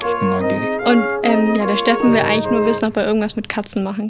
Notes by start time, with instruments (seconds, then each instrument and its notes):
0.00 tuba A#3, trombone F4, horn A#4, trumpet C#5
0.39 tuba C4, trombone D#4, trumpet D#5
0.58 horn G#4
0.78 tuba C#4, trombone C#4, trumpet F5
1.22 tuba C4, trombone D#4, trumpet D#5
1.59 tuba A#3, trombone F4, horn A#4, trumpet C#5
1.83 tuba G#3
2.02 tuba G3, trombone D#4
2.42 tuba G#3, horn G#4, trumpet C5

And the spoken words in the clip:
Ich bin neugierig. und ähm, ja, der Steffen will eigentlich nur wissen, ob er irgendwas mit Katzen machen